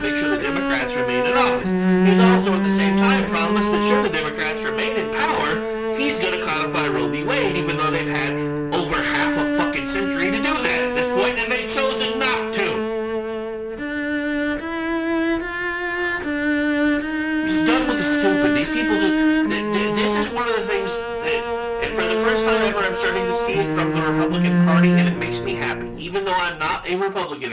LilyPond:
\new Staff \with { instrumentName = "cello" } { \time 4/4 \tempo 4 = 74 d'8 cis'8 b4 fis4 g4 | gis4 a2. | d2. d'4 | cis'4 b4 a2~ |
a4 d'4 e'4 f'4 | d'4 dis'4 d'4 dis'4 | gis4 ais2 a4 | ais4 dis4 f4 ais,4 | }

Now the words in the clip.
make sure the Democrats remain in office. He's also at the same time promised that should the Democrats remain in power, he's going to codify Roe v. Wade, even though they've had over half a fucking century to do that at this point, and they've chosen not to. I'm just done with the stupid. These people just. Th- th- this is one of the things that and for the first time ever, I'm starting to see it from the Republican Party, and it makes me happy. Even though I'm not a Republican